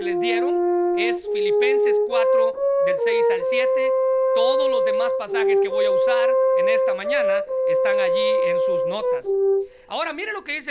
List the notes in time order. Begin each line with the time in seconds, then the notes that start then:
0.00 F4
1.23 G#4
2.09 C5
2.54 C#5
2.98 A#4
3.39 C5
5.28 G4
5.68 C5
7.03 D5
7.47 C5
8.99 B4
9.24 G4